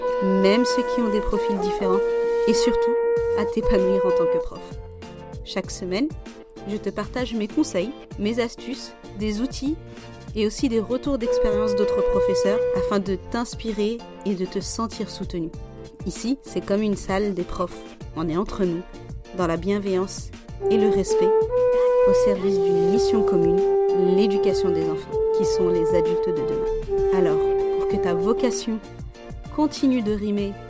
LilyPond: \new Staff \with { instrumentName = "horn" } { \time 4/4 \tempo 4 = 67 b'4. ais'16 gis'16 ais'2 | b'4 a'2.~ | a'1~ | a'8 b'2 a'4.~ |
a'1~ | a'2. g'8 a'8 | b'4 g'2. | a'2 g'2 | }